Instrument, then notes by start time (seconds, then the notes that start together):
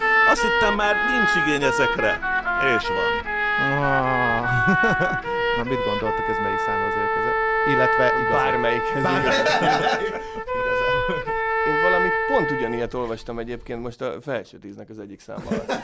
oboe
0.00 A4
0.36 A#4
0.80 G#4
1.60 A#4
1.97 G#4
2.21 F#4
2.44 F4
2.82 A#4
3.24 G#4
3.81 F#4
4.03 G#4
4.41 F#4
5.23 A#4
5.65 B4
6.03 A4
10.46 B4
11.25 A4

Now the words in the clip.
Azt hittem már nincs igény ezekre. És van. Ah. Na, mit gondoltak, ez melyik számhoz érkezett? Illetve igazából. Bármelyikhez. Bármelyik. Igazából. Én valami pont ugyanilyet olvastam egyébként most a felső tíznek az egyik száma.